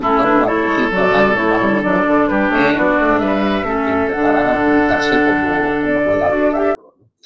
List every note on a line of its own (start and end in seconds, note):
0.00 0.66 A3
0.00 0.23 C#4
0.00 0.47 E4
0.00 0.22 A4
0.22 0.46 D4
0.22 0.45 B4
0.45 0.91 E4
0.45 2.29 A4
0.45 0.91 C#5
0.66 0.89 G#3
0.90 1.13 F#3
0.90 1.34 F#4
0.90 1.35 D5
1.15 1.35 G3
1.34 1.58 A3
1.34 1.80 E4
1.34 1.81 C#5
1.61 1.84 G3
1.82 2.06 F#3
1.82 3.64 D4
1.82 2.27 D5
2.07 2.30 D3
2.27 2.49 G3
2.27 2.73 G4
2.27 2.49 B4
2.49 2.72 A3
2.49 2.72 C#5
2.73 2.99 B3
2.73 3.19 F#4
2.73 3.18 D5
2.99 3.22 A3
3.18 3.62 G3
3.18 3.66 B4
3.18 4.10 E5
3.62 4.08 A3
3.62 4.10 C#4
3.62 6.75 A4
4.11 6.30 D3
4.11 6.28 D4
4.11 5.82 F#5
5.85 6.52 D5
6.28 6.75 D4
6.28 6.51 F#4
6.52 6.75 G4
6.52 6.75 E5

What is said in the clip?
en torno a 300 años más o menos en eh, que empezaran a utilizarse como, ruedas de carro.